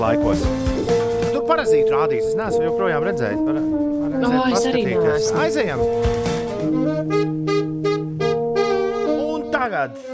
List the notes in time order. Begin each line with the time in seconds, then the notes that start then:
0.04 D4
0.40 C4
0.86 A#3
1.63 A3
2.49 A#3
3.31 D#4
3.71 D4
4.11 C4
4.52 A#3
4.91 A3
5.75 A#3
6.58 D#3
8.19 A#3